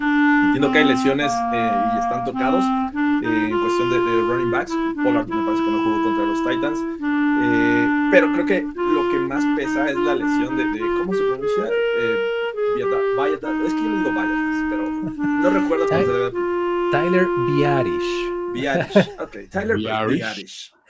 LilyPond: \new Staff \with { instrumentName = "clarinet" } { \time 4/4 \tempo 4 = 103 d'4 c'4 ais2 | c'4 d'8 dis'8 f'2 | e'8 d'8 e'2. | d'2. f'4 |
d'8 dis'8 f'8 d'8 dis'8 f'8 g'8 gis'8 | ais'4. gis'8 g'4 dis'4~ | dis'2 d'4 g'4 | f'1 | }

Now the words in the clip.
entiendo que hay lesiones eh, y están tocados, en cuestión de, running backs. Pollard me parece que no jugó contra los Titans. Pero creo que lo que más pesa es la lesión de, ¿cómo se pronuncia? Es que yo le digo Valladas, pero no recuerdo cómo se debe. Tyler Biarish. Biarish, ok. Tyler Biarish.